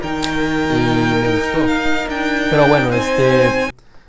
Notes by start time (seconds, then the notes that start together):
0.00 D#3 D#4 A#4 G5
1.24 D#4
1.66 F5
2.08 D4 G5
2.87 C4 C5 G#5